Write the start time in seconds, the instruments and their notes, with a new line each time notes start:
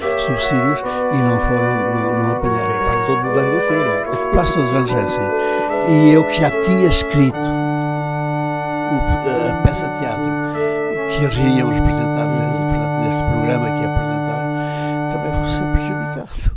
0.00 tuba A#3, trombone G4, horn C#5, trumpet E5
0.41 trombone F#4
0.82 tuba B3, horn B4, trumpet D5
2.40 tuba F#3, horn A#4, trumpet C#5
3.23 tuba G#3, horn B4, trumpet D5
3.67 trombone E4
4.04 tuba A#3, horn F#4, trumpet C#5
4.86 tuba B3, trombone D4, trumpet B4
5.28 tuba A3
5.67 tuba G#3, horn B4, trumpet E5
6.47 tuba A3, trombone C#4, horn A4
7.30 tuba D3, trombone D4, trumpet F#5
9.33 tuba E3
9.73 tuba F#3
10.16 tuba D3
10.53 tuba A3, trumpet E5
10.95 trombone C#4
11.33 tuba D3, trombone D4, trumpet F#5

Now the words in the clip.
subsídios e não foram, não, não apanharam. Sim, quase todos os anos assim, não é? Quase todos os anos é assim. E eu que já tinha escrito o, a peça teatro que eles iriam representar uhum. portanto, nesse programa que apresentaram, também vou ser prejudicado.